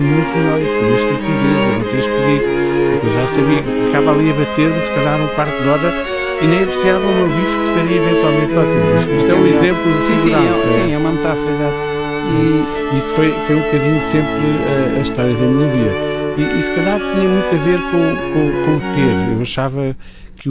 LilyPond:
<<
  \new Staff \with { instrumentName = "violin" } { \time 4/4 \tempo 4 = 99 ais'4 c''4 cis''4 c''4 | ais'2 gis'4 dis''4~ | dis''4 e''4 fis''8 e''8 dis''4 | e''4 cis''4 b'4 a'4 |
e''4 cis''4 fis''2~ | fis''4 e''2.~ | e''4 d''2 fis''4 | gis''2. fis''4 | }
  \new Staff \with { instrumentName = "violin" } { \time 4/4 f'8 g'8 gis'4 ais'4 gis'4~ | gis'4 g'4 dis'4 c''4~ | c''4 cis''2 b'4~ | b'4 a'4 gis'4 e'4 |
b'4 a'2.~ | a'1~ | a'1 | d''4 cis''4. b'8 ais'4 | }
  \new Staff \with { instrumentName = "viola" } { \time 4/4 cis'4 dis'2. | f'4 dis'8 cis'8 c'4 gis'4~ | gis'2 fis'2 | e'2~ e'8 b8 cis'4 |
e'2 d'2~ | d'2. cis'4~ | cis'4 fis'2.~ | fis'2 f'4 cis'4 | }
  \new Staff \with { instrumentName = "cello" } { \time 4/4 ais4 gis4 g4 gis4 | cis4 dis4 gis2~ | gis4 cis'4 ais4 b8 a8 | gis4 a4 e4 a,4 |
gis4 a4 d2~ | d4 a2 a,4~ | a,4 d2 d'4 | cis'8 b8 cis'4 cis4 fis4 | }
>>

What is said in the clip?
muito melhor e que foi uma estupidez eu não ter escolhido e que eu já sabia, ficava ali a bater-me se calhar um quarto de hora e nem apreciava o meu bife que estaria eventualmente ótimo. Isto é um melhor. exemplo sim, figurado. Sim, é, sim, é uma metáfora, exato. E é. isso foi, foi um bocadinho sempre a, a história da minha vida. E, e, se calhar tinha muito a ver com, com, com o ter. Eu achava que